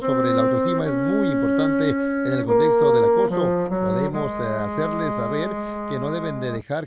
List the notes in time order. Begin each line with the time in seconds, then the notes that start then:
0.00 C4
0.83 C#4
2.47 A#3
3.28 F3
3.69 F#3
4.12 G#3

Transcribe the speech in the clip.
sobre la autoestima es muy importante en el contexto del acoso. Podemos eh, hacerles saber que no deben de dejar